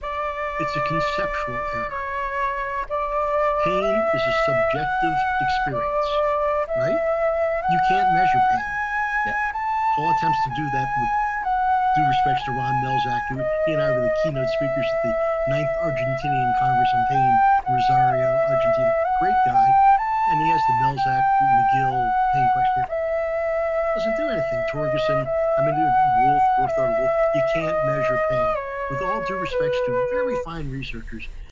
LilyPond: \new Staff \with { instrumentName = "flute" } { \time 4/4 \tempo 4 = 63 d''2 cis''4 d''4 | e''4 fis''4 d''4 e''4 | fis''4 gis''4 a''4 gis''4 | fis''4 gis''4 dis''4 e''4~ |
e''4 fis''4 g''8 fis''8 e''4 | fis''8 g''8 a''4 g''4 fis''4 | e''2 dis''8 e''8 fis''4 | e''4 dis''4 cis''4 b'4 | }